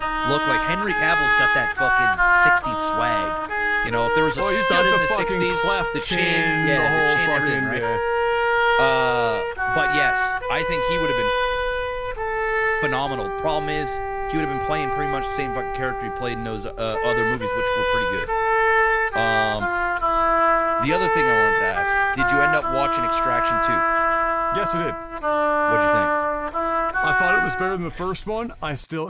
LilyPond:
\new Staff \with { instrumentName = "oboe" } { \time 4/4 \tempo 4 = 69 dis'4 gis'4 fis'8 f'8 dis'4 | gis'8 ais'8 c''4 ais'4 gis'4~ | gis'4 ais'2 fis'4 | b'2 a'4 g'4~ |
g'2.~ g'8 a'8 | b'4 a'4 g'8 f'8 e'4 | a'4 g'8 f'8 e'2~ | e'4 d'4. e'8 fis'4 | }